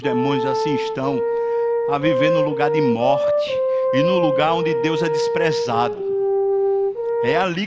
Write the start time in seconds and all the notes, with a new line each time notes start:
0.02 A4
1.02 A#4
2.00 C5
2.48 A#4
2.98 D5
3.47 C5
4.45 A#4
5.70 G#4
5.95 G4
6.94 A#4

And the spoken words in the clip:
demônios assim estão, a viver no lugar de morte e no lugar onde Deus é desprezado. É ali